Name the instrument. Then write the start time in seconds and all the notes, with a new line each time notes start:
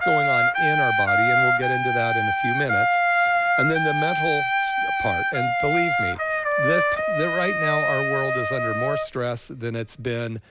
trumpet
0.00 F5
0.54 G5
1.06 F5
1.61 G5
2.68 F5
3.74 G5
5.34 F5
6.18 D#5
6.44 D5
6.96 D#5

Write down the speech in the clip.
going on in our body, and we'll get into that in a few minutes. And then the mental part. And believe me, that, that right now our world is under more stress than it's been